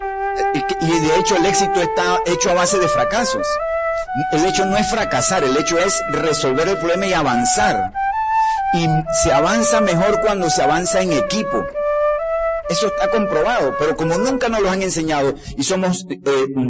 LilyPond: \new Staff \with { instrumentName = "flute" } { \time 4/4 \tempo 4 = 133 g'2 a'4 g'4 | a'4 b'8 c''8 d''4 c''8 d''8 | e''4 fis''2 e''4~ | e''1 |
fis''4. g''8 a''4 g''8 fis''8 | e''4 d''4 e''4 fis''4 | e''8 d''8 cis''4 d''4 e''4 | d''2 cis''4 b'4 | }